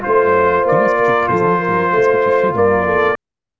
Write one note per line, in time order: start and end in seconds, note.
0.00 0.63 A3
0.00 3.15 F4
0.00 0.66 C5
0.00 0.97 C5
0.63 1.27 A#3
0.63 1.28 D5
0.97 1.29 A#4
1.28 1.91 F3
1.28 1.59 A4
1.28 2.54 C5
1.59 1.91 A#4
1.91 2.54 A3
1.91 2.54 C5
2.55 3.15 A#3
2.55 2.85 A#4
2.55 3.15 D5
2.85 3.15 A4